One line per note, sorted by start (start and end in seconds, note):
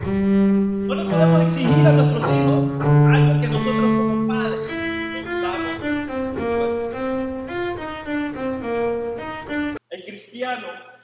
0.03 1.10 G3
1.10 1.67 E3
1.67 2.23 D3
2.26 2.82 C#3
2.83 3.54 D3
3.54 4.67 A3
4.67 5.24 E4
5.25 5.52 F4
5.52 5.80 E4
5.81 6.07 D4
6.07 6.36 C4
6.38 6.92 A#3
6.92 7.48 C4
7.48 7.76 F4
7.77 8.05 D#4
8.05 8.33 D4
8.35 8.62 C4
8.62 9.18 A#3
9.18 9.46 D#4
9.48 9.76 D4